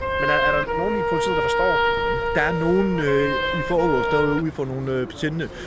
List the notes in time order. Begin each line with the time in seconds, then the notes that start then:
0.00 C5
0.66 A#4
3.05 C5
3.77 A#4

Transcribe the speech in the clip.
Men er, er der nogen i politiet, der forstår? Der er nogen øh, i forgårs, der er ude for nogle øh, betjente.